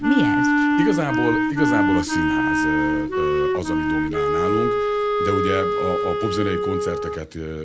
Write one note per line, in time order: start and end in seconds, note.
0.00 1.03 D4
1.04 1.53 D#4
1.53 2.04 D4
2.06 3.08 D#4
3.08 3.59 F#4
3.60 4.10 D#4
4.10 7.18 G#4